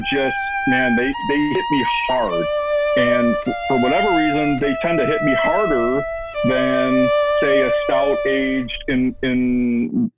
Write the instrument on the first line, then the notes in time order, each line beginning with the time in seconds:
violin
0.00 G5
1.13 A#5
2.29 D5
3.45 F5
4.61 E5
6.34 D5